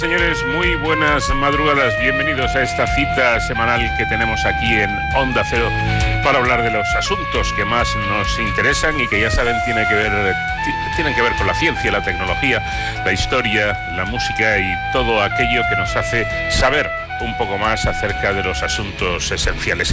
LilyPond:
\new Staff \with { instrumentName = "trumpet" } { \time 4/4 \tempo 4 = 102 ais'4. c''8 cis''4 dis''4 | f''2 g''2~ | g''4 gis''4 fis''4 f''4 | cis''2.~ cis''8 dis''8 |
f''4 fis''4 a''2 | g''2 fis''2 | g''2 f''4 e''4~ | e''4 fis''2. | }